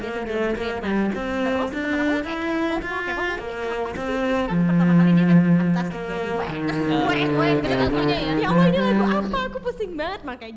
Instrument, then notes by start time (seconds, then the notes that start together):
cello
0.00 A#3
0.27 A3
0.56 A#3
0.82 G3
1.15 C4
1.73 D4
2.23 E4
2.81 F4
3.38 A#3
3.96 C4
4.49 F3
5.91 A#3
6.48 D#3
7.07 D3
7.63 C3
7.89 D3
8.18 D#3
8.48 F3
8.74 G3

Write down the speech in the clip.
biasa dileburin. Nah, terus temen aku kan kayak K-pop mulu, K-pop mulu ini apa sih? Terus kan pertama kali dia kan Fantastic Baby, weng, Oh, weng, oke, weng, gitu lagunya ya. Ya Allah ini lagu apa? Aku pusing banget. Makanya